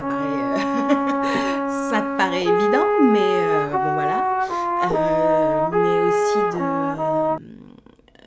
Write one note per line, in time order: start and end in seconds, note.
0.00 2.45 C#4
2.45 3.68 G#4
3.72 4.49 F#4
4.49 4.90 F4
4.92 5.71 D#4
5.71 6.53 G#4
6.58 6.97 C#4
6.97 7.38 D#4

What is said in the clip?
paraît, ça paraît évident, mais bon, voilà. mais aussi de,